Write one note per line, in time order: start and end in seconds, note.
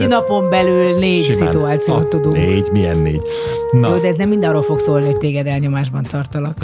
0.00 1.02 C5
1.02 3.13 G#4
3.13 4.18 A#4
4.18 5.23 G#4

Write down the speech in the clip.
egy napon belül négy Simán. szituációt Ah, tudunk. Négy, milyen négy? Na, Jó, de ez nem mind arról fog szólni, hogy téged elnyomásban tartalak.